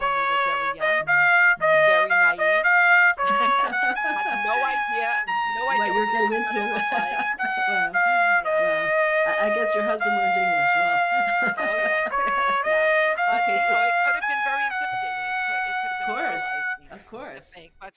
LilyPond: \new Staff \with { instrumentName = "trumpet" } { \time 4/4 \tempo 4 = 114 cis''4. dis''8 f''4 dis''4 | f''8 dis''8 f''4 cis''4 fis''8 gis''8~ | gis''2 ais''2 | gis''2 fis''4 f''4 |
dis''2. f''4~ | f''2 dis''4 cis''4 | dis''4 f''2 gis''4 | fis''1 | }